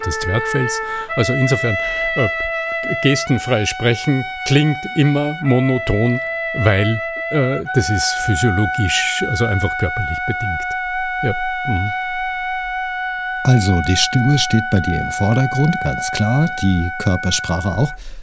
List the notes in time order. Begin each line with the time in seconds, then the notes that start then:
0.00 A4
1.08 E5
3.26 F#5
5.44 E5
7.64 F#5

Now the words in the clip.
des Zwerchfells. Also insofern äh, gestenfrei sprechen klingt immer monoton, weil äh, das ist physiologisch, also einfach körperlich bedingt. Mhm. Also die Stimme steht bei dir im Vordergrund, ganz klar, die Körpersprache auch.